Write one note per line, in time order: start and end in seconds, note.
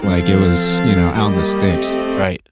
0.00 1.13 F3
0.00 1.11 C4
0.00 1.15 A4
0.00 1.12 F5
1.13 1.69 G3
1.13 1.68 A#3
1.13 2.24 G4
1.13 2.24 D#5
1.68 2.24 A3
1.68 2.24 C4